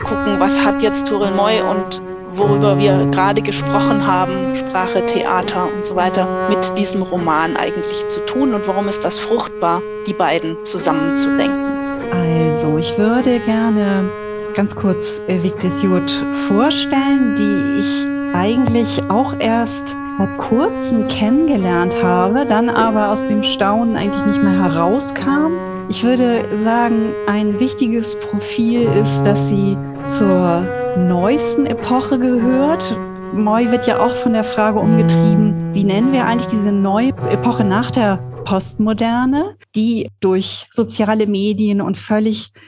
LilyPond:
\new Staff \with { instrumentName = "double bass" } { \time 4/4 \tempo 4 = 50 cis'4 fis4 cis4 cis'8 c'8 | ais8 gis8 fis4 gis2~ | gis4 cis'4 ais4 gis4~ | gis4 cis'2.~ |
cis'4 c'4 ais4 c'4 | cis'4 fis4 gis2 | cis4 cis'8 b8 ais8 gis8 fis4 | b4 e4 fis4 b,4 | }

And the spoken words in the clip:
gucken, was hat jetzt Turel Moy und worüber wir gerade gesprochen haben, Sprache, Theater und so weiter, mit diesem Roman eigentlich zu tun und warum ist das fruchtbar, die beiden zusammenzudenken? Also, ich würde gerne ganz kurz Victis Jurt vorstellen, die ich eigentlich auch erst seit kurzem kennengelernt habe, dann aber aus dem Staunen eigentlich nicht mehr herauskam. Ich würde sagen, ein wichtiges Profil ist, dass sie zur neuesten Epoche gehört. Moy wird ja auch von der Frage umgetrieben, wie nennen wir eigentlich diese neue Epoche nach der Postmoderne, die durch soziale Medien und völlig